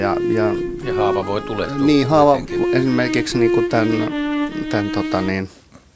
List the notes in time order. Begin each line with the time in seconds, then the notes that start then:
0.00 F4
0.83 F#4
1.21 G#4
2.49 F4
2.85 D#4
3.32 F4
3.69 D#4
4.09 D4
4.50 D#4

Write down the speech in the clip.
Ja, ja, ja haava voi tulehtua Niin, haava kuitenkin. esimerkiksi niin kuin tämän, tämän, tota niin,